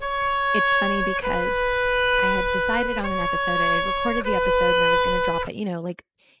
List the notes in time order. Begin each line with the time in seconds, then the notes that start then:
0.00 C#5
1.23 B4
3.02 C#5
4.24 B4